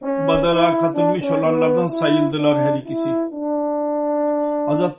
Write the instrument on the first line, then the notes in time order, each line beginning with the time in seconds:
horn
0.01 C#4
0.49 E4
0.94 D4
1.20 C#4
1.42 B3
1.87 E4
2.36 D4
2.85 E4
3.31 D4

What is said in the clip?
Badr'a katılmış olanlardan sayıldılar her ikisi. Hazreti